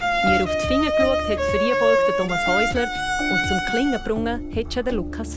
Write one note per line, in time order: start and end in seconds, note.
0.00 0.45 F5
0.45 1.37 D#5
1.37 2.28 C#5
2.28 2.74 F5
2.75 4.12 F#5